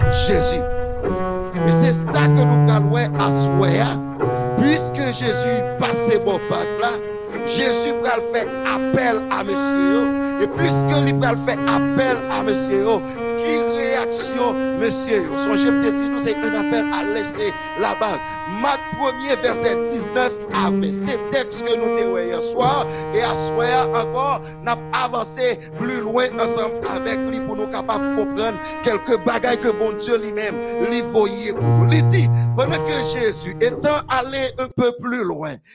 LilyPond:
\new Staff \with { instrumentName = "double bass" } { \time 4/4 \tempo 4 = 57 b4 fis8 e8 d4 cis4 | b,4 b8 ais8 gis4 ais4 | c'4 cis'4 cis4 cis'8 c'8~ | c'8 ais4 c'4 cis'4 d'8~ |
d'8 dis'2 ais8 gis8 g8 | gis8 ais4 dis2~ dis8~ | dis8 gis8 ais8 c'4 cis'8 dis'4 | gis4 ais4 ais,4 dis4 | }